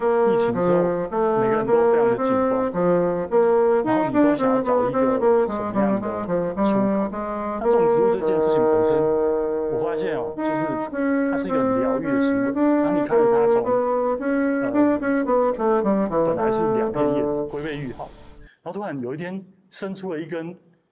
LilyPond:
\new Staff \with { instrumentName = "bassoon" } { \time 4/4 \tempo 4 = 110 ais4 f4 a4 ais4 | c'4 f4 ais4 dis'8 d'8 | c'8 b8 c'8 ais8 gis8 g8 gis8 f8 | g4 gis4 ais4 dis4~ |
dis2. dis'4 | cis'4 c'4 cis'4 d'4 | ais4 b4 cis'4 d'8 cis'8 | b8 a8 g8 e8 a4 d4 | }